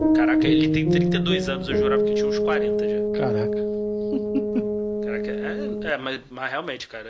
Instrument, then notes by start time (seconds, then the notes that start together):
tuba
0.00 D#4
0.43 D#3
0.85 F3
1.27 F#3
1.71 G#3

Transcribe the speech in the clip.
Caraca, ele tem 32 anos, eu jurava que tinha uns 40 já. Caraca. Caraca, é, é mas, mas realmente, cara.